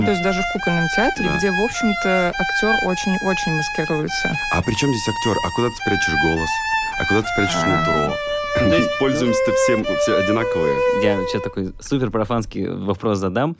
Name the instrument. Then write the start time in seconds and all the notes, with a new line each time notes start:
violin
0.00 F5
0.58 G5
1.15 G#5
1.73 F5
2.32 G5
2.88 G#5
4.07 G5
4.33 G#5
4.62 A#5
5.79 G5
6.36 A5
6.92 G5
7.23 F5
7.51 E5
8.08 D5
9.24 C5
9.83 D5
10.38 B4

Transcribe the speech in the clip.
Ну, то есть даже в кукольном театре, Да. где, в общем-то, актер очень-очень маскируется. А при чем здесь актер? А куда ты спрячешь голос? А куда ты спрячешь А. нутро? Ну, то есть, Пользуемся-то всем, все одинаковые. Я сейчас такой супер профанский вопрос задам.